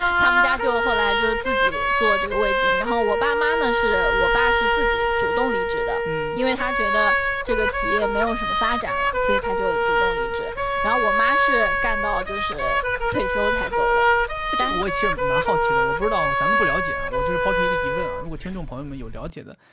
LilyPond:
\new Staff \with { instrumentName = "oboe" } { \time 4/4 \tempo 4 = 105 f'4 ais'4. c''8 cis''4 | c''4 ais'2.~ | ais'2.~ ais'8 cis''8~ | cis''4 b'8 cis''8 ais'8 dis''4 cis''8 |
b'8 ais'2 cis''4.~ | cis''4. dis''8 cis''8 b'16 ais'16 b'4 | ais'4 dis''4 cis''8 b'8 ais'4 | cis''2 b'2 | }